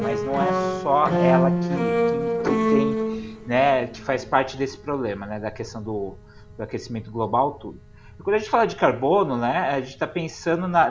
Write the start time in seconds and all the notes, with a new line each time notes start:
0.00 G#3
0.37 F#3
1.09 F3
1.76 A#3
2.48 A3
3.15 G#3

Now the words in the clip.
mas não é só ela que, que, que tem, né, que faz parte desse problema, né, da questão do, do aquecimento global, tudo. Quando a gente fala de carbono, né, a gente está pensando na,